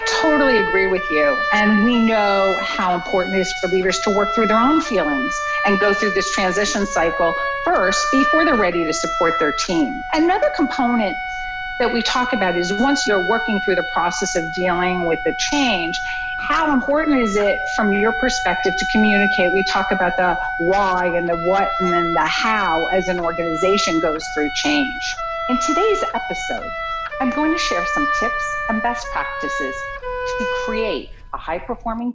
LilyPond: \new Staff \with { instrumentName = "oboe" } { \time 4/4 \tempo 4 = 62 a'4 d''4 e''4 fis''4 | e''4 d''2 cis''4 | d''4 e''4 fis''2~ | fis''1~ |
fis''4. e''8 fis''2~ | fis''2 e''4 fis''4 | e''4 fis''4 e''4 fis''8 e''8 | d''2 cis''4 b'4 | }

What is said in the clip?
totally agree with you. And we know how important it is for leaders to work through their own feelings and go through this transition cycle first before they're ready to support their team. Another component that we talk about is once you're working through the process of dealing with the change, how important is it from your perspective to communicate? We talk about the why and the what and then the how as an organization goes through change. In today's episode, I'm going to share some tips and best practices to create a high performing